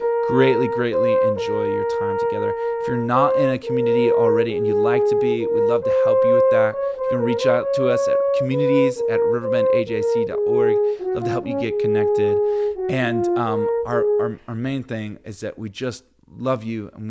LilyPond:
\new Staff \with { instrumentName = "horn" } { \time 4/4 \tempo 4 = 134 ais'2 c''4 ais'4~ | ais'2. c''4 | ais'2 gis'2 | ais'4 c''2 cis''8 c''8 |
ais'8 c''8 cis''2 b'4 | ais'4 c''4 ais'4 gis'4~ | gis'8 fis'8 f'8 cis'8 gis'2~ | gis'8 fis'8 f'4 ais'4 gis'4 | }